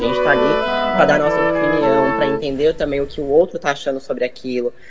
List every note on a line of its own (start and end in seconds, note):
0.00 0.30 B3
0.00 0.61 F#4
0.00 1.21 B4
0.00 0.60 D5
0.34 0.64 A3
0.60 0.92 G#3
0.60 1.21 B3
0.60 1.20 E5
0.92 1.22 F#3
1.21 1.80 E3
1.21 2.41 E4
1.21 1.52 A4
1.21 1.81 D5
1.54 1.81 G#4
1.80 2.40 A3
1.80 2.41 A4
1.80 2.41 C#5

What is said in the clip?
A gente está ali para dar nossa opinião, para entender também o que o outro está achando sobre aquilo,